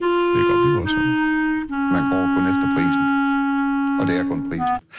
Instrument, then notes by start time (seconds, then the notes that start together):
clarinet
0.00 F4
0.82 D#4
1.68 C#4
4.57 B3